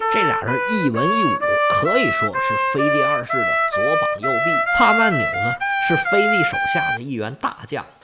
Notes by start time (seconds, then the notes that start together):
0.00 A4
0.46 B4
0.94 C#5
1.40 D5
1.85 E5
2.33 C5
2.77 D5
3.29 E5
3.71 D5
4.22 E5
4.66 F5
5.11 E5
5.33 F5
5.59 G5
6.04 F5
6.52 G5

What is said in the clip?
这俩人一文一武，可以说是腓力二世的左膀右臂。帕曼纽呢，是腓力手下的一员大将。